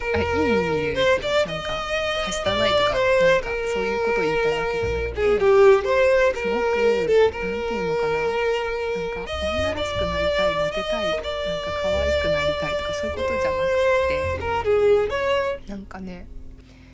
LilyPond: \new Staff \with { instrumentName = "violin" } { \time 4/4 \tempo 4 = 123 ais'2 c''8 d''8 dis''4~ | dis''4 d''4 c''4 ais'4~ | ais'2~ ais'8 gis'8 g'4 | c''4 ais'4. a'8 ais'4~ |
ais'2. dis''4 | d''2 dis''4 d''4~ | d''2. c''4~ | c''4. ais'8 gis'4 cis''4 | }